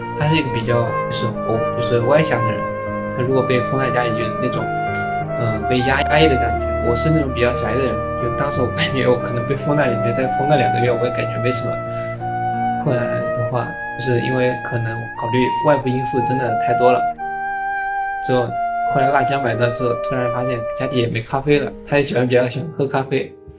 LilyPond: \new Staff \with { instrumentName = "flute" } { \time 4/4 \tempo 4 = 91 ais'4 c''4 d''4 c''4~ | c''4 d''2 f''4 | e''8 f''16 g''16 f''4 e''4 d''4~ | d''2~ d''8 e''4 fis''8~ |
fis''8 e''2 fis''4 dis''8~ | dis''8 gis''2~ gis''8 ais''4 | gis''4 f''4 g''2 | f''4. dis''8 d''2 | }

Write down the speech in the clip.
他是一个比较就是我就是外向的人。他如果被封在家里，就是那种，嗯，被压压抑的感觉。我是那种比较宅的人，就当时我感觉我可能被封在里面，再封个两个月，我也感觉没什么。后来的话，就是因为可能考虑外部因素真的太多了，之后后来辣椒买到之后，突然发现家里也没咖啡了。他也喜欢比较喜欢喝咖啡。